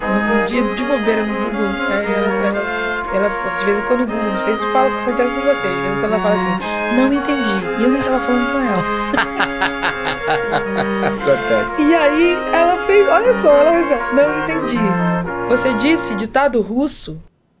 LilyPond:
<<
  \new Staff \with { instrumentName = "oboe" } { \time 4/4 \tempo 4 = 118 gis'4 dis''2 f''4 | dis''8 cis''8 f''4 cis''2 | dis''2 f''2 | ais''4 gis''4 fis''4 f''8 dis''8 |
f''4 dis''4 f''2~ | f''4 dis''4 f''4 cis''4 | dis''4 f''4 dis''4 cis''4 | c''8 cis''16 dis''16 c''4 ais'2 | }
  \new Staff \with { instrumentName = "trumpet" } { \time 4/4 dis'4 gis'2. | ais'4 c''4 ais'2 | gis'8 ais'8 c''4 cis''2~ | cis''4 c''4 cis''4 gis'4 |
cis''4 c''4 cis''2~ | cis''2 c''4 ais'4~ | ais'8 gis'4 cis''8 ais'8 c''4 ais'8~ | ais'8 a'16 g'16 a'4 f'2 | }
  \new Staff \with { instrumentName = "trombone" } { \time 4/4 c'8 ais8 c'8 cis'8 dis'8 c'8 cis'8 c'8 | ais4 f'2. | dis'4 gis'2. | fis'8 f'8 dis'4 cis'4 gis'4~ |
gis'1 | ais'2 f'2 | dis'4 cis'4. c'8 cis'8 f'8 | fis'8 c'8 f'8 dis'8 cis'2 | }
  \new Staff \with { instrumentName = "cello" } { \time 4/4 gis8 g8 gis8 ais8 c'8 gis8 cis'4 | g4 a4 ais2 | c'4 gis4 cis'4 cis4 | fis4 gis4 ais4 c'4 |
cis'4 gis4 cis'4. c'8 | ais8 gis8 g4 a4 ais4 | c'4 cis'8 ais8 g8 a8 ais4 | dis4 f4 ais,2 | }
>>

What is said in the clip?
num dia de bobeira no Google, é, ela, ela, ela, de vez em quando o Google, não sei se fala o que acontece com vocês, de vez em quando ela fala assim, não entendi. E eu nem tava falando com ela. Acontece. E aí ela fez, olha só, ela fez assim, não entendi. Você disse ditado russo?